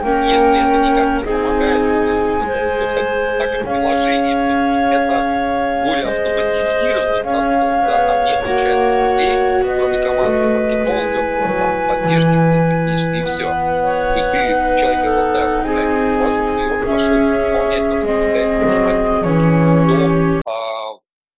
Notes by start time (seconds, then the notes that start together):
0.00 A#3 C#4 A#4 G5
1.24 C4 D#4 G#4 G#5
2.41 G#3 G#4 C5
3.65 C#4 C#5 F5
6.02 G#3 C5 D#5
7.23 C#4 C#5 F5
7.83 B3
8.44 A#3 F#4 F#5
9.62 B3 B4 D#5
10.23 A3
10.83 G#3 E4 G#5
11.45 F#3
12.04 E3
13.23 B3 F#5
13.82 C#5
14.42 D#4 B4
15.03 A4
15.62 C4 G#4 G#5
16.84 C#4 E5
18.02 G#3 C4 D#5
18.64 F#3
19.23 E3 C#4 C#5
19.83 G4